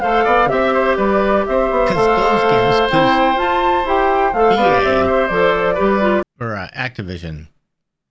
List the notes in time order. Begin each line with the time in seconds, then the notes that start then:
0.00 A3 A4 C5 F5
0.24 B3 D5
0.47 C4 G4 E5
0.73 C5
0.96 G3 B4 D5
1.46 C4 C5 E5
1.70 B3
1.93 A3 A4 F5
2.19 G#3
2.40 A3
2.90 C4 E4 G5
3.35 F4 A5
3.84 E4 G4 G5
4.33 A3 A4 F5
4.55 B3 G4 D5
4.83 C4 E5
5.06 C5
5.27 F3 A4 D5
5.74 G3 G4 B4
6.00 F4